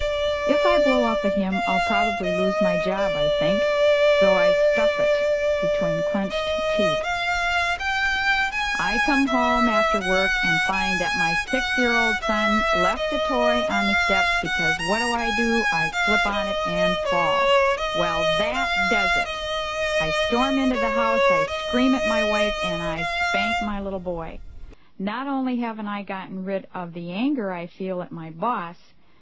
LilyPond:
\new Staff \with { instrumentName = "violin" } { \time 4/4 \tempo 4 = 81 d''2 f''4 dis''4 | d''1~ | d''8 dis''4 f''4 g''4 gis''8~ | gis''8 e''4 fis''4 gis''4 fis''8~ |
fis''8 e''4 dis''4 f''4 fis''8 | ais''8 gis''4 f''8 dis''4 cis''4 | dis''4 f''4 dis''2 | cis''4 dis''2 f''4 | }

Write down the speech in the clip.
If I blow up at him, I'll probably lose my job, I think, so I stuff it between clenched teeth. I come home after work and find that my six-year-old son left a toy on the step because what do I do? I slip on it and fall. Well, that does it. I storm into the house, I scream at my wife, and I spank my little boy. Not only haven't I gotten rid of the anger I feel at my boss,